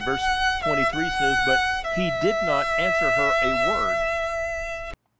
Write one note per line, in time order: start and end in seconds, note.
0.00 0.62 F#5
0.62 0.93 E5
0.93 1.83 F#5
1.83 4.93 E5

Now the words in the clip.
Verse 23 says, But he did not answer her a word.